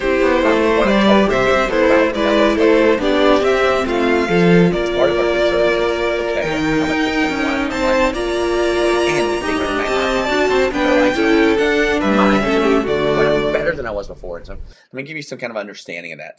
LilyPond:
<<
  \new Staff \with { instrumentName = "violin" } { \time 4/4 \tempo 4 = 140 c''2 d''4 e''4 | c''4 d''4 c''4 d''4 | e''4 f''2 d''4~ | d''2. g''4~ |
g''2 a''4 ais''4~ | ais''2. a''4~ | a''4 g''2 fis''4 | e''2 d''2 | }
  \new Staff \with { instrumentName = "violin" } { \time 4/4 g'4 a'8 c''4 b'8 c''4 | e'4 b'4 a'4 g'4~ | g'4 f'4 a'4 ais'4~ | ais'1~ |
ais'2 c''4 d''4~ | d''2 dis''2 | d''8 c''8 b'4 a'2 | b'4 a'8 g'8 fis'2 | }
  \new Staff \with { instrumentName = "viola" } { \time 4/4 e'2 g'2 | a'4 e'2 d'4 | c'2 f'2~ | f'2. dis'4~ |
dis'2. f'4~ | f'2 g'2 | fis'4 d'4 e'4 d'4~ | d'4 cis'4 a2 | }
  \new Staff \with { instrumentName = "cello" } { \time 4/4 c'8 b8 a4 g4 c8 c'8 | b8 a8 gis4 a4 b4 | c'4 a4 f4 ais4~ | ais2. dis4 |
dis'4 cis'4 c'4 ais4~ | ais2 dis'8 d'8 c'4 | d'8 c'8 b4 cis'4 d'4 | g4 a4 d2 | }
>>